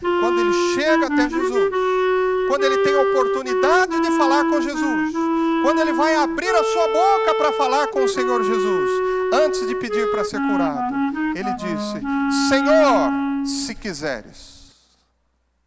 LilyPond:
\new Staff \with { instrumentName = "clarinet" } { \time 4/4 \tempo 4 = 140 f'2 e'8 d'8 e'16 fis'16 g'8 | fis'2 g'2 | fis'4 e'2 dis'4 | e'2. a'4~ |
a'2~ a'8 g'8 fis'4~ | fis'2. gis'4 | cis'4 b8 cis'8 dis'8 b8 gis4 | cis'1 | }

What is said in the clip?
quando ele chega até Jesus, quando ele tem a oportunidade de falar com Jesus, quando ele vai abrir a sua boca para falar com o Senhor Jesus, antes de pedir para ser curado, ele disse: Senhor, se quiseres.